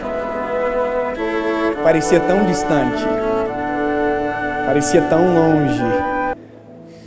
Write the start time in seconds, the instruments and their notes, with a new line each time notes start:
0.00 bassoon G#3, cello B3, flute B4 E5
1.15 bassoon A3, cello E4, flute A4 C#5
1.73 bassoon D3, cello D4, flute F#5
2.01 bassoon E3
2.34 bassoon F#3
2.59 bassoon D3
2.89 bassoon A3, flute E5
3.19 cello C#4
3.43 bassoon D3, cello D4, flute F#5
5.22 bassoon D4
5.77 bassoon B3, flute B4 G5